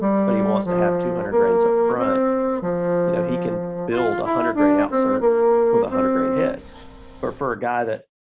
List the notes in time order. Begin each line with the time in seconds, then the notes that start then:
0.00 G3
0.64 F3
1.30 A#3
1.97 C4
2.61 F3
3.90 F4
4.24 E4
4.55 D4
4.91 C4
5.20 A#3
5.90 C4